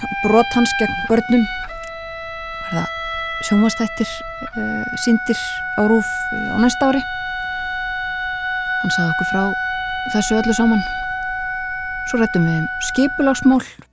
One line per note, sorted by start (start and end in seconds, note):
0.00 1.11 G5
1.11 1.67 F#5
1.67 4.50 E5
4.51 13.56 F#5